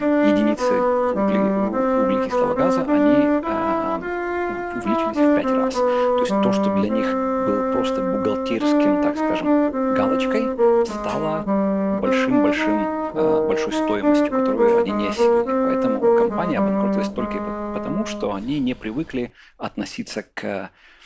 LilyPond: \new Staff \with { instrumentName = "bassoon" } { \time 4/4 \tempo 4 = 105 d'4 b4 g4 c'4 | b8 c'8 d'4 e'4 f'4~ | f'8 e'8 d'8 c'8 b4 g4 | c'2. d'4 |
dis'8 d'8 c'4. ais8 gis4 | g4 c'8 d'8 dis'4 dis4 | dis'8 d'8 c'8 ais8 gis8 ais8 c'4 | ais8 gis8 g4 gis2 | }